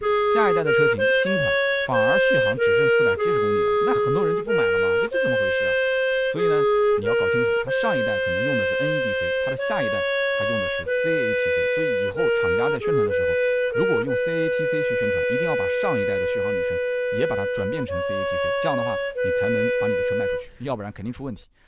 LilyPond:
\new Staff \with { instrumentName = "clarinet" } { \time 4/4 \tempo 4 = 94 gis'4 ais'8 c''8 cis''4 c''4 | ais'4 gis'2 ais'4 | c''2 gis'4 ais'4 | c''2. cis''4~ |
cis''4 b'2 ais'4 | gis'8 b'4 ais'8 b'2~ | b'1 | cis''2 b'2 | }